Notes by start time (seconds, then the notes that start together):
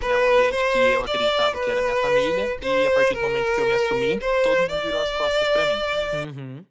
0.01 B4
0.51 C5
1.06 D5
1.53 B4
2.62 C5
3.13 A#4
4.21 C5
4.68 D5